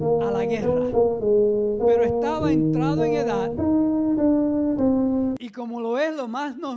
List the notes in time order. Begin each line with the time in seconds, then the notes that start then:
0.00 A#3
0.62 B3
0.93 A#3
1.20 G#3
1.79 A#3
2.40 D#3
2.96 A#3
3.57 D#4
4.17 D4
4.77 C4